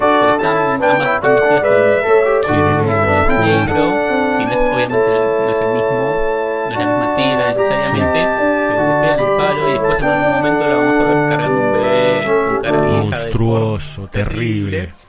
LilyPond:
<<
  \new Staff \with { instrumentName = "trumpet" } { \time 4/4 \tempo 4 = 147 d''4 a''4 g''4 fis''4 | e''2 d''4 e''4 | g''4 fis''2 gis''4 | a''1~ |
a''2~ a''8 ais''4 a''8~ | a''2~ a''8 b''4. | a''8 g''4 fis''2~ fis''8 | d''4 e''2 d''4 | }
  \new Staff \with { instrumentName = "horn" } { \time 4/4 a'2 b'8 cis''8 d''4~ | d''4 cis''4 a'2~ | a'2. b'4 | cis''1~ |
cis''8 d''2. dis''8~ | dis''8 d''2. cis''8~ | cis''8 d''4 a'2~ a'8 | b'2 a'8 g'8 fis'4 | }
  \new Staff \with { instrumentName = "trombone" } { \time 4/4 fis'4 e'4 d'8 e'8 fis'8 d'8 | b'4 a'8 g'8 fis'4 e'8 d'8 | e'8 cis'8 d'2. | e'1~ |
e'8 fis'2 g'4.~ | g'4. fis'4 g'4 e'8~ | e'8 d'2.~ d'8~ | d'2 cis'4 a4 | }
  \new Staff \with { instrumentName = "tuba" } { \time 4/4 d'4 cis'4 b4 a4 | gis4 a4 d4 cis'8 b8 | cis'8 a8 d'4 c'4 b4 | a1~ |
a8 d'4 c'8 b8 g4 c'8~ | c'8 d'4 d4 g8 fis8 g8 | a8 b8 cis'8 d'4. d4 | g2 a4 d4 | }
>>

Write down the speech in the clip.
Porque están, ambas están vestidas con Sí, de negro, de, de oscuro. negro. Si no es, obviamente no es el mismo, no es la misma tela necesariamente, pero le pegan el palo y después en un momento la vamos a ver cargando un bebé con cara vieja. Monstruoso, deforme, terrible.